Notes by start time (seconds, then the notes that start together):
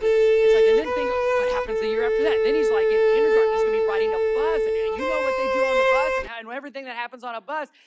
0.00 A4
0.84 B4
1.66 A4
4.98 C5